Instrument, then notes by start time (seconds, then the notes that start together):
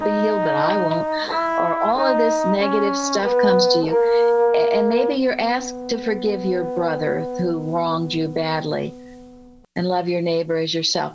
trombone
0.00 D#4
1.30 E4
1.95 D#4
2.59 C#4
3.22 B3
3.87 A#3
5.16 B3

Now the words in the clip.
be healed, but I won't. Or all of this negative stuff comes to you. And maybe you're asked to forgive your brother who wronged you badly and love your neighbor as yourself.